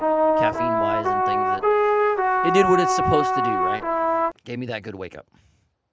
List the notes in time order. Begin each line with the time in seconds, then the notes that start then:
0.00 D#4
0.54 E4
1.04 F#4
1.62 G#4
2.17 F#4
3.81 E4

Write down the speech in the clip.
caffeine wise and things. That it did what it's supposed to do. Right, gave me that good wake up.